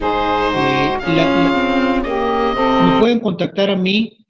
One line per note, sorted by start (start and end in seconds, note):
0.00 1.01 G#2
0.00 1.00 D#4
0.00 0.51 G#4
0.00 0.98 C5
0.51 1.01 F#4
0.98 2.53 C#3
0.98 1.53 C#4
0.98 2.04 F4
0.98 2.00 F5
1.53 2.04 C4
2.03 2.56 A#3
2.03 2.54 G4
2.03 3.03 D#5
2.53 3.03 C3
2.53 3.03 C4
2.53 3.03 A4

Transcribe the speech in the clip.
eh, me pueden contactar a mí,